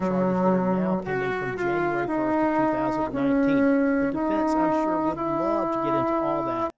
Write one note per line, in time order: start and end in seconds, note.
0.00 1.02 F#3
1.05 1.56 F#4
1.56 2.07 F4
2.07 3.10 D#4
3.12 4.13 C#4
4.13 5.15 D#4
5.15 6.70 E4